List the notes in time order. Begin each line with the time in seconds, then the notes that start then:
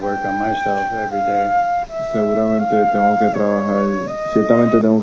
0.00 G5
1.10 F5
1.88 E5
2.59 F5
3.33 C#5
4.07 D#5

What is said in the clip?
work on myself every day. Seguramente tengo que trabajar, ciertamente tengo